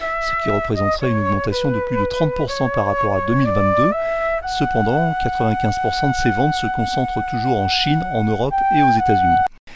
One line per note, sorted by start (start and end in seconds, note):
0.00 0.72 E5
0.73 0.97 D#5
1.00 1.49 C#5
1.50 2.47 B4
2.47 3.44 C#5
3.44 3.91 D5
3.91 4.40 E5
4.41 8.47 F#5
8.50 8.98 G5
8.98 9.47 F#5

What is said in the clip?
ce qui représenterait une augmentation de plus de 30% par rapport à 2022, Cependant, 95% de ces ventes se concentrent toujours en Chine, en Europe et aux États-Unis.